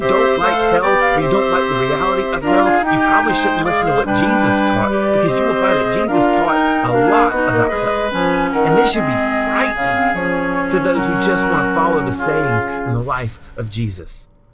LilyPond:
<<
  \new Staff \with { instrumentName = "flute" } { \time 4/4 \tempo 4 = 148 e''4 f''4 g''8 f''8 e''4~ | e''2 f''4 g''4~ | g''4 f''4 g''2 | d''4 dis''2 f''4 |
g''4 f''4 dis''2 | gis''4 fis''4 dis''2 | f''4 cis''2 ais'4~ | ais'2 gis'2 | }
  \new Staff \with { instrumentName = "oboe" } { \time 4/4 c''2 d''4 c''4~ | c''2 ais'8 gis'8 g'4 | c''4 d''8 c''8 b'2~ | b'4 c''2 ais'4~ |
ais'4. gis'8 fis'4 b'4~ | b'4 ais'4 gis'2~ | gis'2. fis'4~ | fis'2 f'2 | }
  \new Staff \with { instrumentName = "clarinet" } { \time 4/4 g'4 a'4 g'2~ | g'2 f'4 dis'4~ | dis'4 gis'4 d'2 | g'2 gis'4 f'4 |
dis'4 d'4 dis'4 gis'4 | cis'2 c'2 | cis'8 c'8 cis'2.~ | cis'1 | }
  \new Staff \with { instrumentName = "bassoon" } { \time 4/4 c'4 a4 b4 c'4~ | c'2 d'4 dis'4 | gis2 g2~ | g4 c'2 d'4 |
dis'4 ais4 b8 ais8 gis4 | f4 dis4 gis2 | cis4 f2 fis4~ | fis2 cis2 | }
>>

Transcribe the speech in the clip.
don't like hell or you don't like the reality of hell, you probably shouldn't listen to what Jesus taught because you will find that Jesus taught a lot about hell. And this should be frightening to those who just want to follow the sayings in the life of Jesus.